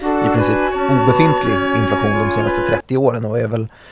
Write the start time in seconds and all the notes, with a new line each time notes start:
0.00 D4 F#4 A4 F#5
0.36 B4 G#5
0.70 C#4 C#5 A5
1.05 B3
1.41 C#4 G#5
2.11 C#3 F4
2.45 B4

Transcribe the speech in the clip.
i princip obefintlig inflation de senaste 30 åren och är väl